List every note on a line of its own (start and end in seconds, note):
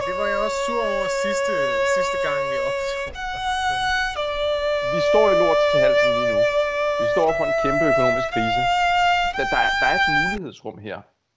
0.00 3.10 C#5
3.14 4.15 F#5
4.15 7.26 D5
7.27 8.31 E5
8.31 9.33 F5
9.33 10.36 G5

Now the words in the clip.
Det var jeg også sur over sidste, sidste gang, vi optog. sådan. Vi står i lort til halsen lige nu. Vi står for en kæmpe økonomisk krise. Der, der, der er et mulighedsrum her.